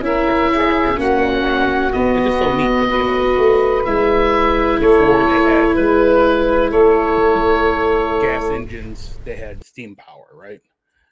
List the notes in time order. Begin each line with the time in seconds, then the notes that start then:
0.00 C#4 E4 A#4 E5
0.52 G#4
0.95 A#3 C#4 F#4 F#5
1.92 B3 D#5
2.88 F#4 B4
3.37 A3
3.85 G#3 E4 E5
4.80 A3 A4 C#5
5.74 G#3 B4
6.70 A3 A4 C#5